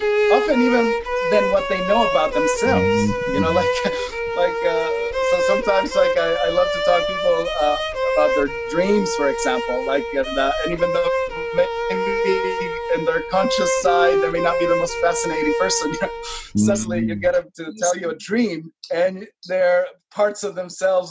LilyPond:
\new Staff \with { instrumentName = "violin" } { \time 4/4 \tempo 4 = 117 gis'4 ais'4 b'4 cis''4~ | cis''8 b'8 ais'4 b'2 | ais'2 c''4 ais'8 c''8 | d''2~ d''8 dis''4 c''8~ |
c''8 ais'2.~ ais'8 | dis''4 c''4 ais'2~ | ais'2 c''4 g'4 | c''4 ais'2. | }